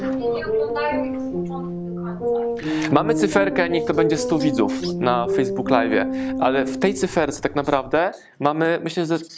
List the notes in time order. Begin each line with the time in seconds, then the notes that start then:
0.00 C4
0.20 A#3
0.45 A3
0.67 A#3
0.91 C4
1.31 F3
2.20 A#3
2.61 D#3
3.04 D#4
3.31 D4
3.50 C4
3.70 A#3
3.93 A3
4.16 B3
4.37 C4
4.80 F3
5.24 G3
5.65 C4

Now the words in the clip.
Nie oglądają ich od początku do końca. Mamy cyferkę, niech to będzie 100 widzów na Facebook Live, ale w tej cyferce tak naprawdę mamy, myślę, że